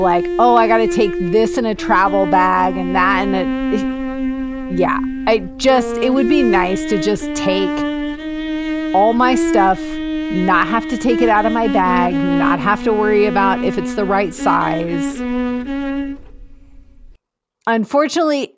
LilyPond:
\new Staff \with { instrumentName = "viola" } { \time 4/4 \tempo 4 = 119 f'2.~ f'8 e'8 | d'4 c'2.~ | c'2.~ c'16 ais8.~ | ais16 f'4 dis'4 d'4.~ d'16~ |
d'16 dis'2 e'4 dis'8.~ | dis'2 e'8 dis'8 cis'8 b8 | cis'4 b2.~ | b8 cis'8 dis'8 cis'8 b4 cis'4 | }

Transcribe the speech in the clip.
like, oh, I got to take this in a travel bag and that and it, eh, yeah, I just, it would be nice to just take all my stuff, not have to take it out of my bag, not have to worry about if it's the right size. Unfortunately,